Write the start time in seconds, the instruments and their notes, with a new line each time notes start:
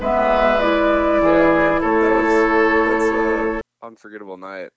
0.00 bassoon G#3, clarinet B3, oboe B4, flute E5
0.59 clarinet E4, flute D5
1.21 bassoon E3, oboe G#4
1.80 bassoon A3, oboe A4, flute C#5